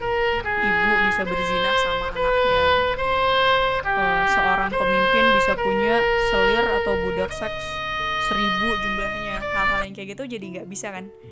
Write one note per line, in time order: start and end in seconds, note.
0.00 0.43 A#4
0.44 1.25 G#4
1.25 2.11 C5
2.15 2.97 B4
2.97 3.83 C5
3.84 4.69 G4
4.71 5.56 C5
5.56 7.28 A#4
7.29 9.41 D#5
9.41 9.83 D5